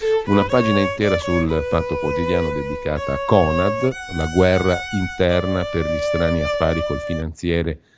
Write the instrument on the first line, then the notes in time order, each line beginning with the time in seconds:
violin
0.00 A4
0.26 B4
0.49 C#5
1.01 D5
1.21 C#5
1.48 B4
2.96 C#5
3.91 F#5
5.29 D5